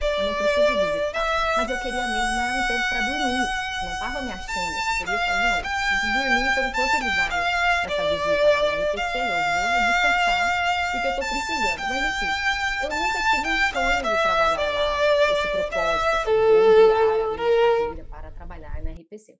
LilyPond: \new Staff \with { instrumentName = "violin" } { \time 4/4 \tempo 4 = 107 d''2 e''4 fis''4~ | fis''1 | a''4 f''4 g''2 | a''8 g''8 f''4 d''2 |
f''1 | a''4 g''2 a''4 | g''8 f''8 e''4 d''2 | e''4 a'2 ais'4 | }